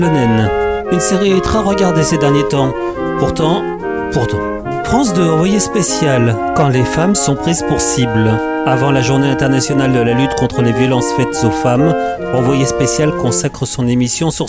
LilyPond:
<<
  \new Staff \with { instrumentName = "flute" } { \time 4/4 \tempo 4 = 143 fis''4 f''4 dis''4 cis''4 | dis''4 c''4 ais'4 c''4 | gis'4 ais'4 c''4 f''4 | dis''4 cis''4 dis''4 f''4 |
gis''4 f''8 fis''8 gis''4 g''4~ | g''2. f''4 | g''4 gis''4 ais''4 g''4 | f''4 dis''4 d''4 c''4 | }
  \new Staff \with { instrumentName = "clarinet" } { \time 4/4 cis''2 c''4 gis'4 | ais'4 gis'4 g'8 f'8 g'4 | f'4 dis'2 f'8 g'8 | gis'4 fis'8 f'8 dis'4 cis'4 |
gis'2 ais'2~ | ais'1 | d''4 dis''4 ais'2 | c''4 ais'8 a'8 ais'4. a'8 | }
  \new Staff \with { instrumentName = "saxophone" } { \time 4/4 ais'4 gis'4 fis'4 f'4 | dis'2 e'8 f'8 c'4~ | c'4 ais4 gis4. ais8 | c'4 cis'4 gis'4 f'4 |
dis'4 cis'8 dis'8 f'4 dis'4~ | dis'2. f'4 | ais'4 gis'8 g'8 f'4 dis'4 | c'4 f'2. | }
  \new Staff \with { instrumentName = "tuba" } { \time 4/4 fis4 gis2 cis4 | g4 gis4 cis'4 e4 | f4 g4 gis4 cis4 | gis4 ais4 c'4 cis'4 |
c'4 cis'4 d'4 dis'4~ | dis'4 dis4 dis'4 d'4 | c'8 ais8 c'4 d'4 dis'4 | a4 f4 ais4 f4 | }
>>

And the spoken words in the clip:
Lenen. Une série très regardée ces derniers temps. Pourtant, pourtant. France 2 envoyé spécial quand les femmes sont prises pour cible. Avant la journée internationale de la lutte contre les violences faites aux femmes, Envoyé spécial consacre son émission sur